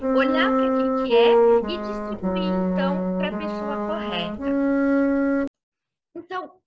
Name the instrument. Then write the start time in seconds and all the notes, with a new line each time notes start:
bassoon
0.00 C4
1.09 A#3
1.61 G#3
2.22 F#3
3.29 G#3
4.37 C#4